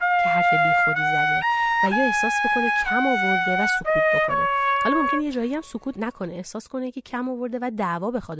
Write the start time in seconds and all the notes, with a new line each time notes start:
0.00 F5
0.95 F#5
1.41 A#5
1.90 G#5
2.85 F#5
3.84 D#5
4.29 C#5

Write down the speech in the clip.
که حرف بی خودی زده و یا احساس بکنه کم آورده و سکوت بکنه. حالا ممکنه یه جایی هم سکوت نکنه احساس کنه که کم آورده و دعوا بخواد